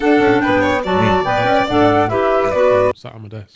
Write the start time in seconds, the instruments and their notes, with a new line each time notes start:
0.00 clarinet D4, bassoon D4, violin A4, flute F#5
0.19 bassoon C#4
0.40 bassoon B3, violin B4, flute G5
0.60 violin C#5
0.83 bassoon F#3, clarinet F#4, violin D5, flute A5
1.24 bassoon B3, clarinet B4, flute G5
1.43 bassoon C#4
1.68 bassoon D4, clarinet A4, flute F#5
2.08 bassoon E4, clarinet G4, violin B4, flute E5
2.51 bassoon B3, clarinet F#4, flute D5